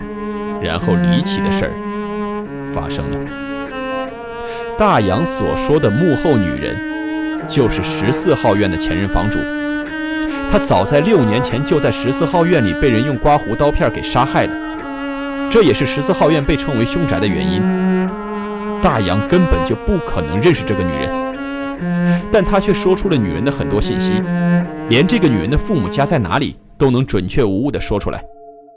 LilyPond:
\new Staff \with { instrumentName = "cello" } { \time 4/4 \tempo 4 = 73 gis4 f8 g8 gis4 cis4 | cis'8 c'8 ais4 c'4 d'4 | dis'4 dis4 dis'4 d'4 | dis'8 cis'8 b4 cis'4 d'4 |
dis'2 cis'4 c'4 | cis'4 fis4 gis4 cis'8 c'8 | ais4 c'4 cis'8 f8 gis4 | cis4 fis8 f8 dis4 gis4 | }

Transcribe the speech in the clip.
然后离奇的事儿。发生了。大洋所说的幕后女人，就是十四号院的前任房主。她早在六年前就在十四号院里被人用刮胡刀片给杀害了，这也是十四号院被称为凶宅的原因。大洋根本就不可能认识这个女人，但他却说出了女人的很多信息，连这个女人的父母家在哪里都能准确无误地说出来，